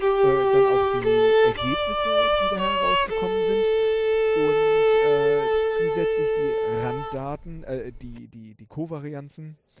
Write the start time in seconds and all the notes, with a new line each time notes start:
0.00 G4
1.04 A4
1.57 D5
2.57 C#5
3.09 A4